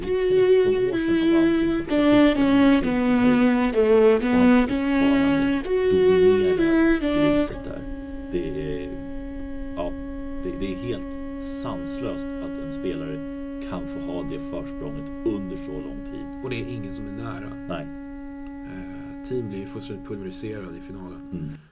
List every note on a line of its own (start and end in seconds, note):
0.03 0.92 F#4
0.92 1.86 E4
1.89 2.35 D4
2.35 2.82 C#4
2.82 3.73 B3
3.73 4.20 A3
4.20 4.67 B3
4.68 5.62 C#4
5.65 6.58 F#4
6.58 7.01 E4
7.01 7.48 D4
7.53 21.55 C#4